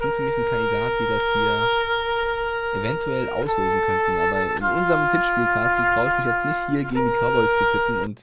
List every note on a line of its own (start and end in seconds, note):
0.00 3.46 A#4
3.47 4.60 A4
4.60 6.91 F4
6.94 8.07 A#4